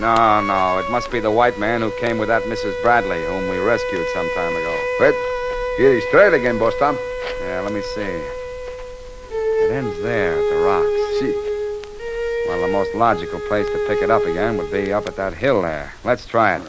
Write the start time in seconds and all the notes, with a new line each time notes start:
0.00 C#5
1.11 B4
9.30 A4
9.80 G#4
11.99 A#4
13.08 G#4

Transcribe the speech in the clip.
No, no. It must be the white man who came with that Mrs. Bradley, whom we rescued some time ago. Wait. Here is trail again, boss Tom. Yeah, let me see. It ends there at the rocks. See. Well, the most logical place to pick it up again would be up at that hill there. Let's try it.